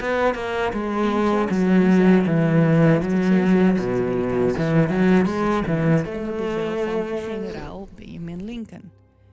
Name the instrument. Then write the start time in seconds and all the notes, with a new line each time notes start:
cello
0.00 B3
0.34 A#3
0.72 G#3
1.49 F#3
2.26 E3
3.01 F#3
3.79 B2
4.57 E3
4.88 F#3
5.25 G#3
5.67 E3
6.04 A3